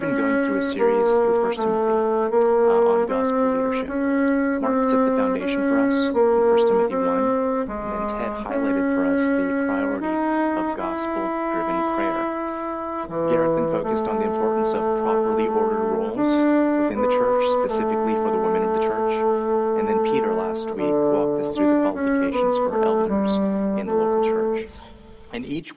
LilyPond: \new Staff \with { instrumentName = "bassoon" } { \time 4/4 \tempo 4 = 78 cis'4 ais4 a4 ais4 | c'4 cis'4 c'4 cis'4 | ais4 c'4 gis4 cis'4~ | cis'4 dis'4 e'2~ |
e'4 e4 a2~ | a4 d'4 b4 a4~ | a2. d4 | d'8 cis'8 b8 a8 g4 a4 | }